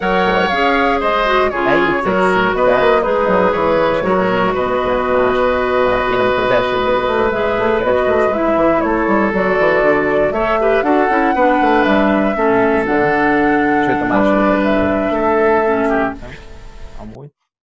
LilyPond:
<<
  \new Staff \with { instrumentName = "flute" } { \time 4/4 \tempo 4 = 119 fis''4 f''4 dis''4 cis''4~ | cis''4 dis''4 b'4 cis''4~ | cis''4 dis''2.~ | dis''2~ dis''8 e''4 dis''8~ |
dis''8 e''4 cis''4 d''4.~ | d''8 e''4 fis''2 e''8~ | e''4. fis''2~ fis''8 | d''4 e''2. | }
  \new Staff \with { instrumentName = "oboe" } { \time 4/4 cis''2 c''4 gis'4 | ais'4 b'4 dis'4 b'4 | ais'4 b'2.~ | b'1~ |
b'4. a'2~ a'8~ | a'8 cis''8 b'8 a'4 b'4.~ | b'8 a'2.~ a'8 | b'2 a'4. g'8 | }
  \new Staff \with { instrumentName = "clarinet" } { \time 4/4 ais'4 gis'4. fis'8 f'4 | fis'2 gis'2 | fis'1~ | fis'2~ fis'8 gis'4 fis'8~ |
fis'8 e'2 fis'4.~ | fis'8 a'8 g'8 fis'8 e'8 d'4.~ | d'8 cis'4 d'2~ d'8~ | d'2. cis'4 | }
  \new Staff \with { instrumentName = "bassoon" } { \time 4/4 fis4 cis'4 gis4 cis4 | fis4 b8 ais8 gis8 fis8 e4 | fis4 b,2.~ | b,4. b8 a8 gis8 a8 b8 |
a8 gis8 e8 a8 g8 fis8 e8 d8~ | d8 a4 d'8 cis'8 b8 a8 g8~ | g8 a4 d2~ d8 | g2 a2 | }
>>